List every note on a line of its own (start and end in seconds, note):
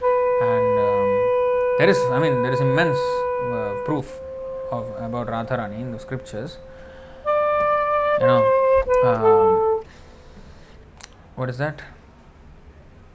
0.00 4.01 B4
4.01 7.24 C5
7.24 8.19 D5
8.19 8.84 C5
8.85 9.17 B4
9.19 9.83 A4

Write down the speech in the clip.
And um, there is, I mean, there is immense uh, proof of about Radharani in the scriptures. You know, um, what is that?